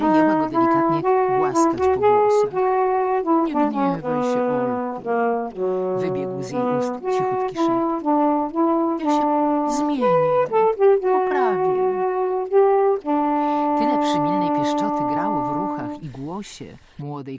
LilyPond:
\new Staff \with { instrumentName = "saxophone" } { \time 4/4 \tempo 4 = 120 dis'4 e'4 fis'4 e'8 fis'8 | gis'4 fis'4. e'8 d'8 cis'8 | b2 ais4 fis4~ | fis4 b4 fis'4 e'4 |
d'4 e'4 d'2 | b'4 a'8 g'8 fis'2~ | fis'4 g'4 d'2~ | d'1 | }